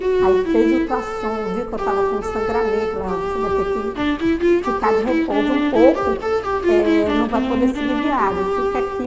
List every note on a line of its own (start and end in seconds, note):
0.01 0.45 F#4
0.45 0.88 E4
0.88 1.76 A4
1.78 2.22 G4
2.22 3.07 A4
3.07 3.95 G4
3.95 4.17 D4
4.20 4.40 E4
4.40 4.62 F4
4.64 4.82 G4
4.82 5.05 A4
5.08 5.30 E4
5.30 5.74 D4
5.74 5.95 E4
5.95 6.17 G4
6.21 6.43 A4
6.43 6.63 G4
6.63 6.84 F4
6.84 7.05 E4
7.05 7.28 D4
7.30 7.74 C4
7.74 8.18 D4
8.18 9.05 G4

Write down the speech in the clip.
aí fez ultrassom, viu que eu estava com sangramento, ela, você vai ter que ficar de repouso um pouco, é, não vai poder seguir viagem, fica aqui